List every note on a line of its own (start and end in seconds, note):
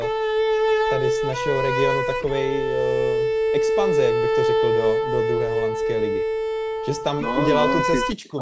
0.01 1.32 A4
1.32 2.23 B4
2.28 7.22 A4
7.22 8.12 B4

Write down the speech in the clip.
tady z našeho regionu takovej expanze, jak bych to řekl, do, do druhé holandské ligy. Že jsi tam no, udělal no, tu cestičku,